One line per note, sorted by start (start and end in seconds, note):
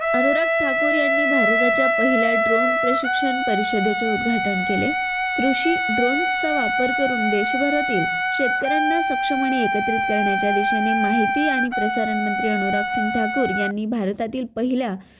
0.00 3.04 E5
3.04 8.63 F#5
8.63 11.69 G5
11.70 13.71 F#5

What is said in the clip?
अनुराग ठाकूर यांनी भारताच्या पहिल्या ड्रोन प्रशिक्षण परिषदेचे उद्घाटन केले. कृषी ड्रोन्सचा वापर करून देशभरातील शेतकऱ्यांना सक्षम आणि एकत्रित करण्याच्या दिशेने माहिती आणि प्रसारण मंत्री अनुराग सिंग ठाकूर यांनी भारतातील पहिल्या